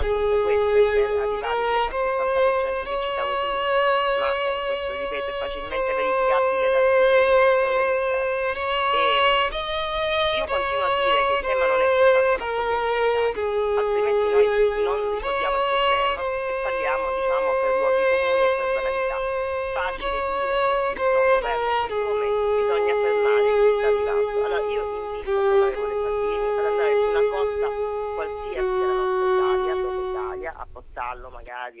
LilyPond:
\new Staff \with { instrumentName = "violin" } { \time 4/4 \tempo 4 = 63 gis'4. ais'8 c''4 cis''4~ | cis''2 c''2~ | c''4 cis''4 dis''4 cis''4 | c''4 ais'4 gis'2 |
cis''4 c''2.~ | c''4 cis''4 c''8 ais'8 gis'4~ | gis'2~ gis'8 g'8 gis'4~ | gis'2 fis'2 | }